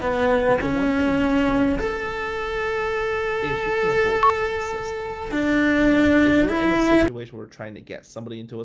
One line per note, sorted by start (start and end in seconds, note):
0.00 0.59 B3
0.60 1.78 C#4
1.79 5.31 A4
5.31 6.48 D4
6.48 7.07 E4